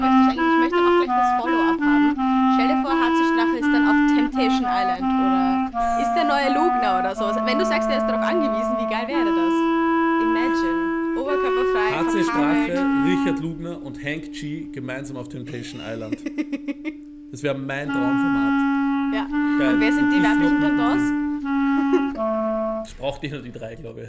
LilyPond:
\new Staff \with { instrumentName = "clarinet" } { \time 4/4 \tempo 4 = 84 c'8 e'8 f'8 b8 e'8 d'8 c'4 | e'4 d'4 c'8 b8 c'4 | ais4 b4 a2~ | a8. e'2. fis'16~ |
fis'8. e'8 d'8 cis'4 d'4~ d'16~ | d'1~ | d'4 cis'2 d'4~ | d'2 cis'4 a4 | }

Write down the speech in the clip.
möchte ich eigentlich, ich möchte dann auch gleich das Follow-up haben. Stell dir vor, HC Strache ist dann auf Temptation Island oder ist der neue Lugner oder so. Wenn du sagst, er ist darauf angewiesen, wie geil wäre das? Imagine. Oberkörperfrei, HC. Strache, Richard Lugner und Hank G gemeinsam auf Temptation Island. Das wäre mein Traumformat. Ja. Geil. Und wer sind Und die weiblichen. Pendants? Das braucht nicht nur die drei, glaube